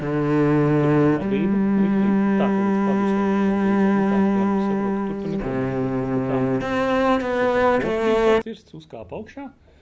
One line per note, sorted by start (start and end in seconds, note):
0.00 1.20 D3
1.20 5.40 G3
5.41 6.61 C3
6.61 7.20 C4
7.20 7.80 B3
7.83 8.42 A3